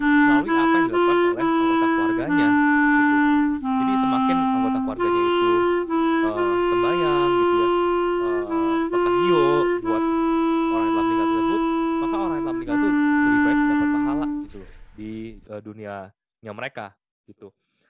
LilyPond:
\new Staff \with { instrumentName = "clarinet" } { \time 4/4 \tempo 4 = 133 d'4 e'4 f'4 e'4~ | e'4 d'2. | c'2. f'4~ | f'4 e'4 f'2~ |
f'2~ f'8. e'4 f'16~ | f'4.~ f'16 e'2~ e'16~ | e'1 | d'1 | }